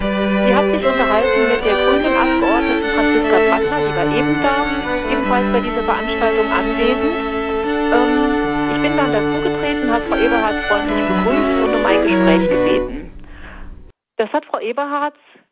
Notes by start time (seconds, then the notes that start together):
0.00 G3 G4 B4 D5
0.80 C4 C5 E5
1.20 B3 A4 F#5
1.31 A3
1.59 B3 G4 D5 G5
2.02 C4 E4 C5
2.23 A#4
2.42 C#4 A4 A5
2.60 G5
2.81 D4 F#5
3.20 A3 E5
3.43 C#4
3.60 D3 D4 F#5
4.42 D4
4.62 C#4
4.83 B3 B4
5.03 A3
5.23 G3 E5
5.64 A3 A4
6.03 C#4
7.63 D4 F#5
8.43 D3
9.65 D4
10.05 C#4 E4 G5
10.44 D4 F#5
10.86 G#3 B4 E5
11.07 F#3
11.28 G#3 C#4 F#4
11.46 A#3
11.65 B3 D4 D5
11.85 E4 G#4
12.05 F#3 A#4 C#5
12.38 B4
12.47 B2 D4 F#4